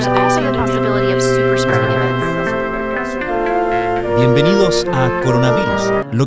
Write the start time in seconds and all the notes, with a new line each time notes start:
0.00 B3 G4 D5 G5
0.40 C4 C5 E5
3.22 A3 F4 F5
4.02 A#3 A#4 D5
4.84 F3 A4 C5
5.22 A#3 A#4 D5
5.42 A3
5.64 G3 G4 D#5